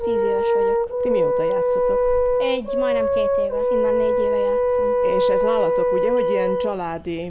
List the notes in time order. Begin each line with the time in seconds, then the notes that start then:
0.00 A#4
0.89 B4
2.64 C#5
3.50 B4